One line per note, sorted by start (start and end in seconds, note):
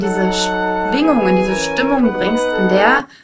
0.00 1.00 F#3
0.00 0.99 D#4
0.00 0.99 A4
0.00 1.01 F#5
0.99 2.00 E3
0.99 1.49 B3
0.99 1.48 G#4
0.99 2.02 G#5
1.48 2.00 C#4
1.48 1.98 A#4
2.00 3.00 B3
2.00 3.00 D#4
2.00 2.51 B4
2.00 3.00 F#5
2.51 3.00 A4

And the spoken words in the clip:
diese Schwingung, in diese Stimmung bringst, in der